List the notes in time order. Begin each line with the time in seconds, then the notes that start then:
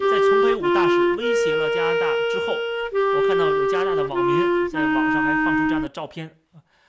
0.00 G4
0.60 F4
1.19 A#4
2.91 G4
4.12 F4
4.71 D#4